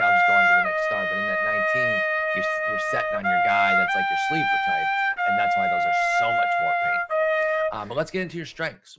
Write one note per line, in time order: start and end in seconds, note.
0.00 0.64 F5
0.64 3.22 D#5
3.23 3.87 F5
3.87 5.16 G5
5.16 7.09 F5
7.09 7.74 D#5